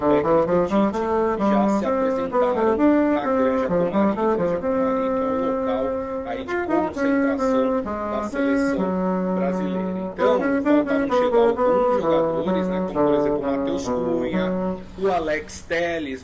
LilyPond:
\new Staff \with { instrumentName = "bassoon" } { \time 4/4 \tempo 4 = 130 d8 e8 f8 g8 a4 g4 | c'4 b8 a8 d'4 c'4 | f8 g8 a8 f8 c'2~ | c'2 f'8 dis'8 cis'4 |
c'4 gis4 cis'4 fis4~ | fis2 b8 cis'8 d'8 cis'8 | b8 ais8 b4 e4 fis4 | d4 cis4 b,4 fis4 | }